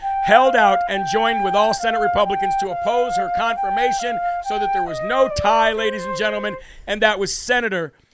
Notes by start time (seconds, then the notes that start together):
0.00 G5
0.44 F5
0.91 G5
1.78 F5
2.23 G5
2.68 F5
3.56 G5
3.98 F5
4.44 G5
4.86 D#5
5.29 D5
5.75 C5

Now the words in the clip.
held out and joined with all Senate Republicans to oppose her confirmation so that there was no tie, ladies and gentlemen, and that was Senator